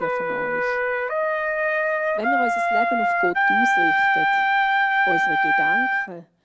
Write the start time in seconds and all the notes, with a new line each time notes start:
0.00 B4
1.09 D#5
2.23 F5
3.34 G5